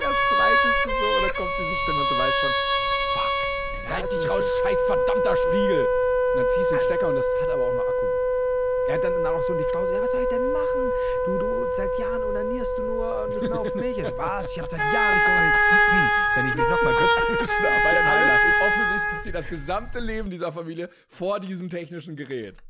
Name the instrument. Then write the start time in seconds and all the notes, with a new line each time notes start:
oboe
0.00 C#5
0.87 C5
1.34 C#5
4.00 B4
14.77 G#4
16.58 A#4
17.47 G#4